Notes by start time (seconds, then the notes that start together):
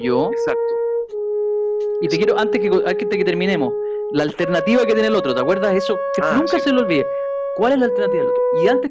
0.00 A#4
1.09 G#4
4.38 C#5
7.75 B4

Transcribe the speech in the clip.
yo. Exacto. Y te quiero, antes que, antes que terminemos, la alternativa que tiene el otro, ¿te acuerdas eso? Que ah, nunca se lo olvide. ¿Cuál es la alternativa del otro? Y antes